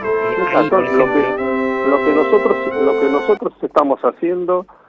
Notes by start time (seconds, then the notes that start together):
0.00 A3 E4 A4 C5
0.37 F4
0.68 B3 E4 G4 D5
1.05 D4
1.37 C4 E5
2.04 A#3
2.71 A3 A4 F#5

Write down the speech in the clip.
Eh, ahí, por ejemplo... lo que nosotros lo que nosotros estamos haciendo